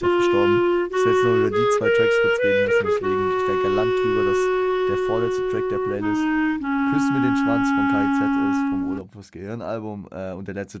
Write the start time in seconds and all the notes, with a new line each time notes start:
0.01 F4
0.90 F#4
1.49 G#4
1.81 A#4
2.38 B4
2.67 A#4
2.83 G#4
3.00 F#4
5.99 D#4
6.59 C#4